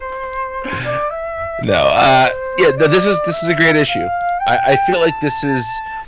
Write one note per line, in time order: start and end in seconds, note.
0.00 0.82 C5
0.84 1.10 D5
1.10 1.65 E5
1.66 2.21 D5
2.23 2.77 C5
2.77 3.31 D5
3.31 3.86 E5
3.87 4.39 F5
4.39 4.94 G5
4.94 6.04 A5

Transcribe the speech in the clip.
no, uh, yeah, no, this is this is a great issue. I, I feel like this is